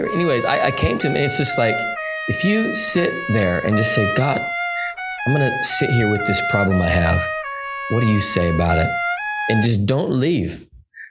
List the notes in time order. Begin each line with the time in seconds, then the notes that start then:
0.04 C#5
1.00 F#5
1.48 F5
1.96 D#5
2.95 C#5
3.71 D#5
4.20 F5
4.96 F#5
5.18 G#5
5.69 F#5
6.19 F5
6.69 D#5
7.43 C#5
8.68 F5
9.17 G#5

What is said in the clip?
Anyways, I, I came to him and it's just like, if you sit there and just say, God, I'm going to sit here with this problem I have. What do you say about it? And just don't leave